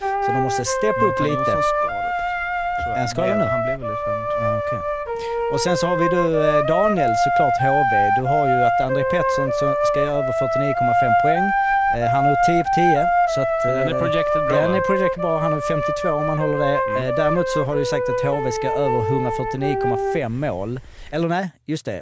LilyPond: \new Staff \with { instrumentName = "flute" } { \time 4/4 \tempo 4 = 95 g'4 c''4 d''4 f''4~ | f''4 e''4 d''2 | ais'4 c''4 d''8 dis''8 f''4 | g''4 f''4 c''4 d''4 |
e''4 f''4 g''4 f''4 | g''8 f''8 e''4 d''4 c''4 | d''2 c''4 d''8 c''8 | b'4 a'2 g'4 | }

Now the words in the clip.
Så de måste steppa upp Jonathan lite. Jonsson skadad han skadad blev, nu? Han blev väl det förra matchen. Ja, okej. Och sen så har vi du eh, Daniel, såklart HV. Du har ju att André Pettersson ska göra över 49,5 poäng. Eh, han har gjort 10 på 10. Så att, Så den är eh, projected bra, Den är projected bra. Han har ju 52 om man håller det. Mm. Däremot så har du sagt att HV ska över 149,5 mål. Eller nej, just det.